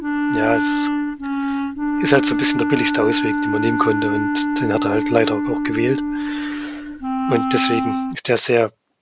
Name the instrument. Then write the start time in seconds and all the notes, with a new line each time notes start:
clarinet
0.00 D4
1.17 C#4
1.73 D4
6.99 C4